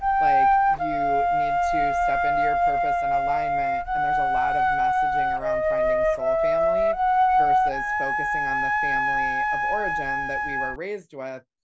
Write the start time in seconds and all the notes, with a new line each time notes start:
0.00 G5
0.78 F5
3.85 F#5
5.39 D#5
6.16 E5
6.92 F#5
7.69 G#5